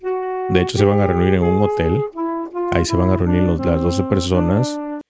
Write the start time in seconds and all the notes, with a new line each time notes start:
0.00 F#4
0.73 G4
1.37 G#4
2.12 E4
2.51 F4
2.86 E4
3.23 D4
3.57 C4
4.30 D4